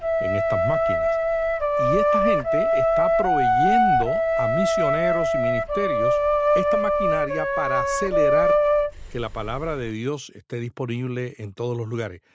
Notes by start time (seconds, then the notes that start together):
0.00 E5
1.60 D5
2.43 E5
3.22 F#5
4.04 E5
5.68 D5
7.28 C#5
8.10 D5